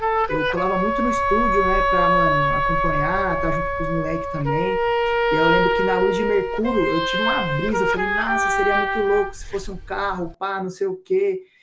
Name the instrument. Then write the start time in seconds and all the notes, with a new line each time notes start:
oboe
0.00 A4
0.28 B4
0.55 C#5
4.44 A#4
6.64 C5
7.72 A#4
7.96 G#4
8.26 G4